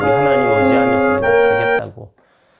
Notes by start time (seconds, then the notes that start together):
0.00 C#4 G#4 C#5 F5
0.59 C4
1.21 A#3 A#4 G5